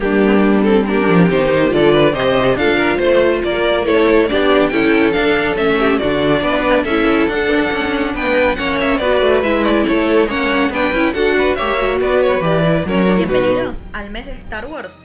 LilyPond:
<<
  \new Staff \with { instrumentName = "violin" } { \time 4/4 \tempo 4 = 140 g'4. a'8 ais'4 c''4 | d''4 dis''4 f''4 c''4 | d''4 cis''4 d''4 g''4 | f''4 e''4 d''2 |
e''4 fis''2 g''4 | fis''8 e''8 d''4 e''8 d''8 cis''4 | fis''4 g''4 fis''4 e''4 | d''8 cis''8 d''4 cis''4 b'4 | }
  \new Staff \with { instrumentName = "violin" } { \time 4/4 d'2 g'2 | a'8 b'8 c''4 a'8 ais'8 c''4 | ais'4 a'4 g'4 a'4~ | a'4. g'8 fis'4 b'4 |
a'2. b'4 | cis''4 b'2 a'4 | cis''4 b'4 a'8 b'8 cis''4 | b'2 ais'4 fis'4 | }
  \new Staff \with { instrumentName = "viola" } { \time 4/4 ais4. c'8 d'4 dis'4 | f'4 g'4 f'2~ | f'4 e'4 d'4 e'4 | d'4 cis'4 d'2 |
e'4 d'2. | cis'4 fis'4 e'2 | cis'4 d'8 e'8 fis'4 g'8 fis'8~ | fis'4 g'8 e'8 cis'8 d'16 e'16 dis'4 | }
  \new Staff \with { instrumentName = "cello" } { \time 4/4 g2~ g8 f8 dis4 | d4 c4 d'4 a4 | ais4 a4 b4 cis'4 | d'4 a4 d4 b4 |
cis'4 d'4 cis'4 b4 | ais4 b8 a8 gis4 a4 | ais4 b8 cis'8 d'4 ais4 | b4 e4 fis4 b,4 | }
>>